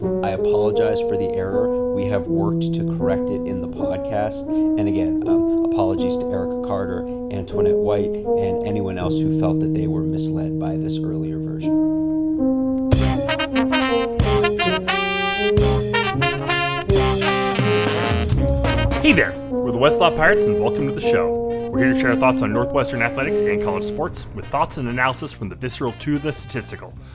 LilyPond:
\new Staff \with { instrumentName = "tuba" } { \time 4/4 \tempo 4 = 80 fis8 gis8 ais4 b4 e4 | b4 cis'4 dis'4 e'4 | b2 gis4 ais4 | dis2.~ dis8 dis'8~ |
dis'8 c'4 cis'8 c'8 ais8 gis8 fis8~ | fis8 gis4 cis4 g4 gis8~ | gis8 cis'4. b8 ais8 gis4 | ais4 c'4 cis'4 gis4 | }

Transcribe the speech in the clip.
I apologize for the error. We have worked to correct it in the podcast. And again, um, apologies to Erica Carter, Antoinette White, and anyone else who felt that they were misled by this earlier version. Hey there, we're the Westlaw Pirates, and welcome to the show. We're here to share our thoughts on Northwestern athletics and college sports, with thoughts and analysis from the visceral to the statistical.